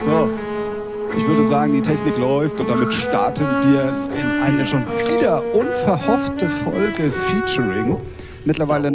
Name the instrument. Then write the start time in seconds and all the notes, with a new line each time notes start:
double bass
0.00 A3
0.36 G#3
1.12 A3
1.89 G#3
2.61 A3
2.99 B3
3.36 C#4
4.14 D4
4.86 A#3
5.62 B3
5.99 C#4
6.36 D4
6.73 E4
7.11 F#4